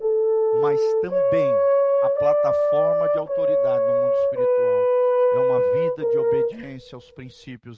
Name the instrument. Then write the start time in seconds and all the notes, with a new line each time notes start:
horn
0.00 A4
1.09 C#5
2.16 D5
3.26 C#5
4.35 B4
6.00 A#4